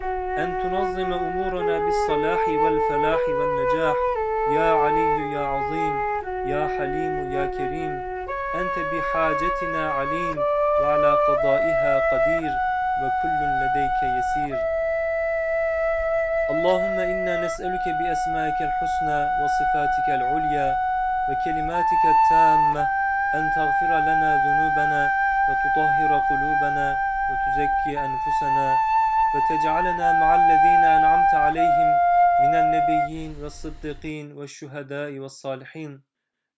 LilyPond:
\new Staff \with { instrumentName = "flute" } { \time 4/4 \tempo 4 = 58 fis'4. gis'8 a'4 b'4 | a'4 gis'4 fis'2 | cis''2 d''4 e''4 | fis''2 e''2~ |
e''4 fis''2.~ | fis''4 a''4 g''2~ | g''2. a''4~ | a''4 g''4. f''4. | }